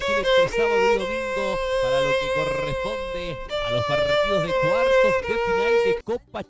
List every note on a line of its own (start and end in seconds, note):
0.00 0.23 C#5
0.23 0.48 C5
0.51 0.98 A#4
0.98 3.48 C5
3.49 4.47 D5
4.47 5.22 C5
5.22 5.97 A#4